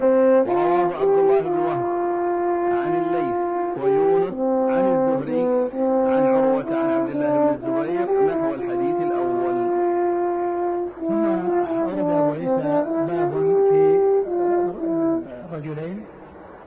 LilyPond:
\new Staff \with { instrumentName = "horn" } { \time 4/4 \tempo 4 = 126 c'4 f'4 g'4 f'4~ | f'1 | g'4 c'2 b4 | c'2 e'4 d'4 |
e'8 f'8 g'8 e'8 f'2~ | f'2. e'4 | f'8 e'8 d'4 c'8 d'8 e'8 f'8 | g'2 f'4 e'4 | }